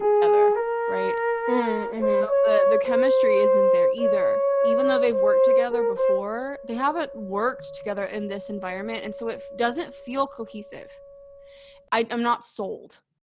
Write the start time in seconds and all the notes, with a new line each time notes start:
0.00 G#4
0.55 A#4
2.00 C5
2.27 C#5
2.84 C5
3.97 C#5
5.11 C5
5.69 A#4
5.96 C5
6.23 C#5